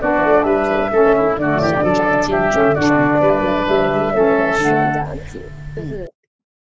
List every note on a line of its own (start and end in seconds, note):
0.00 0.24 B3
0.00 0.91 D4
0.00 0.45 F#4
0.00 0.43 D5
0.24 0.44 A3
0.43 0.90 G3
0.43 0.91 B4
0.43 1.35 E5
0.91 1.37 A3
0.91 1.36 C#4
0.91 1.15 A4
1.16 1.38 E4
1.37 1.60 D3
1.37 1.84 A3
1.37 1.61 F#4
1.37 2.29 D5
1.61 1.73 E3
1.61 1.83 G4
1.76 1.84 D3
1.83 2.27 F#3
1.83 2.51 D4
1.83 2.29 A4
2.27 2.50 G3
2.27 2.75 G4
2.27 2.74 E5
2.51 2.76 A3
2.51 2.74 C#4
2.74 3.21 D3
2.74 4.13 D4
2.74 3.21 F#4
2.74 3.66 D5
3.21 3.41 G3
3.21 4.12 B4
3.41 3.64 F#3
3.67 4.13 G3
3.67 4.58 E5
4.13 4.57 A3
4.13 4.59 C#4
4.13 5.07 A4
4.57 5.03 D3
4.57 5.05 A3
4.57 5.07 F#5